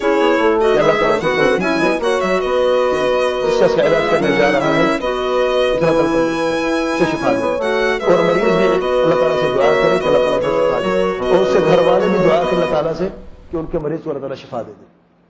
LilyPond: <<
  \new Staff \with { instrumentName = "violin" } { \time 4/4 \tempo 4 = 150 cis''4. dis''8 e''4 fis''4 | gis''4 fis''8 e''8 dis''2~ | dis''4. e''4 fis''4 e''8~ | e''8 dis''2 gis''4.~ |
gis''2. fis''4 | e''2 dis''2 | e''4 dis''4 cis''2 | dis''2 cis''4 dis''4 | }
  \new Staff \with { instrumentName = "horn" } { \time 4/4 gis'4 a'4 b'8 cis''8 b'4 | e''8 dis''8 cis''4 b'2~ | b'2~ b'8 ais'4 gis'8 | ais'8 b'2.~ b'8~ |
b'2 cis''2 | b'4 cis''4 b'2 | cis''4 b'2 ais'4 | b'2~ b'8 ais'8 b'4 | }
  \new Staff \with { instrumentName = "clarinet" } { \time 4/4 e'4. fis'8 gis'4 fis'4 | e'4 fis'2.~ | fis'4. gis'4 cis'8 dis'8 e'8~ | e'8 fis'2 e'4.~ |
e'2. fis'4 | gis'4 fis'2.~ | fis'2 gis'4 fis'4~ | fis'1 | }
  \new Staff \with { instrumentName = "bassoon" } { \time 4/4 cis'8 b8 a4 gis8 a8 b8 c'8 | cis'8 b8 ais8 fis8 b2~ | b8 ais4 gis4 fis4 cis'8~ | cis'8 b2 e4.~ |
e8 e'4 dis'8 cis'8 b8 a4 | gis4 ais4 b2 | ais4 b4 e4 fis4 | b,8 cis8 dis8 e8 fis4 b4 | }
>>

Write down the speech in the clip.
کہ اللہ تعالیٰ اسے توفیق دے کہ جس شخص کا علاج کرنے جا رہا ہے، اسے اللہ تعالیٰ تندرست کر دے، اسے شفا دے دے۔ اور مریض بھی اللہ تعالیٰ سے دعا کرے کہ اللہ تعالیٰ اسے شفا دے۔ اور اس کے گھر والے بھی دعا کریں اللہ تعالیٰ سے کہ ان کے مریض کو اللہ تعالیٰ شفا دے دے۔